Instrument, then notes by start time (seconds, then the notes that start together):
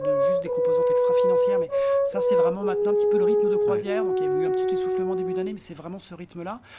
horn
0.00 C#5
0.45 B4
1.69 C#5
2.13 B4
2.59 G#4
3.85 F#4